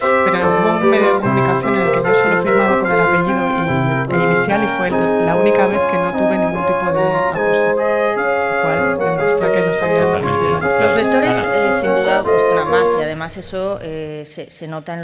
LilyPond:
<<
  \new Staff \with { instrumentName = "trumpet" } { \time 4/4 \tempo 4 = 147 e''4 d''2 c''4 | e''4 f''4 e''4 f''4 | g''2 f''4 g''4 | gis''1~ |
gis''4 ais''4 gis''4 dis''4 | f''2 fis''8 f''8 dis''4~ | dis''4 cis''4 f''4 gis''8 fis''8 | f''4 fis''4 dis''4 cis''4 | }
  \new Staff \with { instrumentName = "horn" } { \time 4/4 c''2 b'4 g'4 | c''1~ | c''4. ais'8 gis'4 ais'4 | gis'4 c''4 cis''4 dis''4 |
cis''2 c''2 | cis''1 | c''4 gis'4 cis''4 dis''4 | cis''2 c''4 ais'4 | }
  \new Staff \with { instrumentName = "trombone" } { \time 4/4 g'4 a'4 g'8 f'8 e'4 | g'4 a'4 ais'8 g'8 f'4~ | f'4 e'4 c'4 cis'4 | dis'2 f'4 dis'4 |
f'4 fis'8 f'8 dis'4 gis'4~ | gis'2 fis'8 gis'8 ais'4 | gis'8 fis'8 f'4 gis'2~ | gis'4 cis'8 dis'8 f'2 | }
  \new Staff \with { instrumentName = "tuba" } { \time 4/4 c'4 f4 g4 c4 | c'8 ais8 a8 f8 g8 c'8 a8 f8 | c'4 c4 f4 ais4 | c'4 gis4 cis'4 c'4 |
cis'4 fis4 gis2 | cis'4. c'8 ais8 gis8 fis4 | gis4 cis4 cis'4 c'4 | cis'8 c'8 ais4 a4 ais4 | }
>>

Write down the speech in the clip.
pero hubo un medio de comunicación en el que yo solo firmaba con el apellido y, e inicial y fue la única vez que no tuve ningún tipo de acoso. Cual demuestra que no sabían. Los lectores eh, sin duda cuestionan más y además eso eh, se, se nota en